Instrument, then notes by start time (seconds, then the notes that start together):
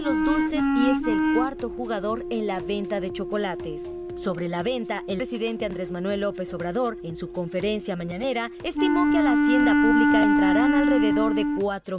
clarinet
0.00 D#4
0.52 C#4
0.99 D#4
1.45 F4
8.74 D4